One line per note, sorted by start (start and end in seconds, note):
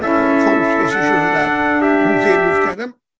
0.00 0.92 C#4
0.00 0.91 E4
0.00 1.81 A4
0.00 0.91 E5
0.91 2.73 D4
0.91 1.80 F#5
1.80 2.72 G4
1.80 2.71 E5